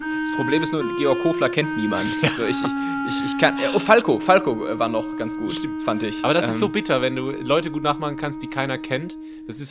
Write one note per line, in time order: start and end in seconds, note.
0.00 0.77 D#4
0.77 1.57 F4
1.59 2.39 D#4
2.39 3.97 C#4
3.97 9.57 D#4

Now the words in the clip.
Das Problem ist nur, Georg Kofler kennt niemand. Also ich, ich, ich, ich kann. Äh, oh, Falco, Falco äh, war noch ganz gut, Stimmt. fand ich. Aber das ist Ähm, so bitter, wenn du Leute gut nachmachen kannst, die keiner kennt. Das ist